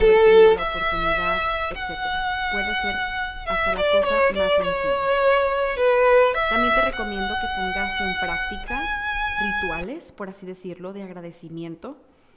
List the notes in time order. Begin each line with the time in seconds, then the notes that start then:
0.00 A4
0.58 E5
1.74 F#5
3.46 E5
3.77 D5
4.04 C#5
4.35 D5
4.62 C#5
5.77 B4
6.34 E5
6.92 F#5
8.67 G#5